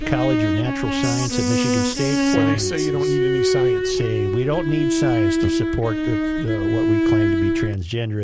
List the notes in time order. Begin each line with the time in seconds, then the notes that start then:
0.01 D#4
0.64 C#4
1.29 B3
1.96 C#4
2.57 F#4
4.51 E4
5.83 D#4
6.46 E4